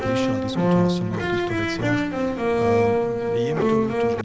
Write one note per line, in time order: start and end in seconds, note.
0.00 0.56 C4
0.56 1.16 F3
1.20 1.49 F4
1.49 1.79 E4
1.81 2.11 D4
2.11 2.37 C4
2.37 3.57 A#3
3.60 3.89 A3
3.89 4.19 A#3